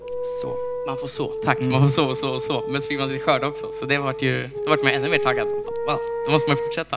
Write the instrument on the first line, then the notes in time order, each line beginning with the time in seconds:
horn
0.00 B4
1.13 A4
4.51 G#4
5.64 A#4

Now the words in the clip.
Så. Man får så, tack. Mm. Man får så och så och så. Men så fick man sig skörda också. Så det vart ju, det vart man ännu mer taggad. Wow, då måste man fortsätta.